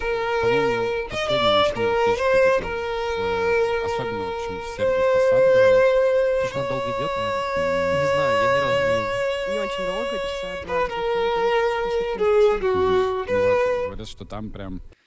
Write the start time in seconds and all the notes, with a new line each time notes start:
0.00 A#4
1.10 D#5
1.28 D5
1.75 A#4
2.17 C5
2.62 A#4
4.77 C5
6.51 C#5
10.67 B4
10.89 A#4
12.17 G#4
12.61 F#4
13.27 B4